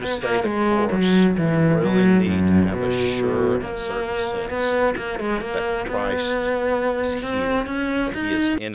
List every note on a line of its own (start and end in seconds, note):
0.01 0.22 B3
0.22 0.43 A#3
0.43 0.88 G#3
0.91 1.37 F#3
1.37 1.82 E3
1.83 2.26 F#3
2.26 2.71 F#2
2.71 3.61 B2
3.61 4.49 A#3
4.49 4.95 B3
4.96 5.19 A#3
5.19 5.40 G#3
5.40 5.85 A#3
5.87 7.22 B3
7.22 7.66 C4
7.66 8.11 C#4
8.14 8.58 D#4